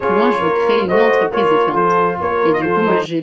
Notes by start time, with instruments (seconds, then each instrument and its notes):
0.00 tuba C#4, trombone F4, horn G#4, trumpet C#5
0.39 tuba A#3, horn A#4
0.87 tuba A3, trombone F#4, horn C5, trumpet D#5
1.31 tuba A#3, trombone F4, horn A#4, trumpet C#5
1.73 tuba F3, horn A4, trumpet C5
2.20 tuba A#3, horn A#4, trumpet C#5
2.53 trumpet D#5
2.61 tuba F3, horn A4, trumpet C5
2.85 trombone D#4